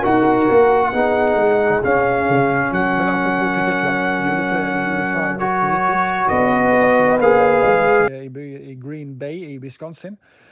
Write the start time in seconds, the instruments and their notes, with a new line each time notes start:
0.00 tuba D#4, trombone F#4, horn A#4, trumpet F#5
0.50 tuba A#3
0.92 tuba B3, trombone D#4, horn G#4
1.35 tuba G#3
1.82 trombone C#4, tuba C#4, trumpet F5
2.28 tuba C#3
2.71 tuba F#3, horn A#4, trumpet F#5
5.38 trombone F#4, trumpet C#5
6.28 tuba B3, horn B4, trumpet D#5
7.18 tuba A#3, trombone G#4, trumpet F5
7.65 tuba G#3